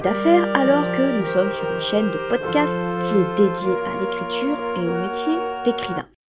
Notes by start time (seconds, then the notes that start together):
0.00 G3 G4 A#4 D5
0.64 F3
1.22 D#3 C5
2.41 F3 F4 A4
3.62 A#3 A#4 C#5
4.85 F#4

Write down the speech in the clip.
d'affaires alors que nous sommes sur une chaîne de podcast qui est dédiée à l'écriture et au métier d'écrivain?